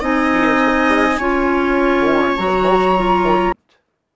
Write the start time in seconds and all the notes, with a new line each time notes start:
0.00 C4 D#4 D#5 G#5
1.18 C#4 F4 C#5
2.37 F#3 F#4 A#5
2.96 F4